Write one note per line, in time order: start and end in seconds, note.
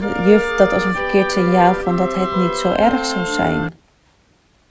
0.00 0.92 A#3
0.00 0.46 A#4
0.00 1.85 D5
0.00 0.93 F5
0.46 0.92 G#4
0.94 1.84 B3
0.94 2.76 G4
0.94 1.36 G5
1.36 1.82 F5
1.84 2.30 C4
1.84 3.69 C5
1.84 2.77 E5
2.30 2.76 B3
2.76 3.69 A3
2.76 3.22 C4
2.76 3.69 F5
3.26 3.69 D4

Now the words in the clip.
juf dat als een verkeerd signaal van dat het niet zo erg zou zijn.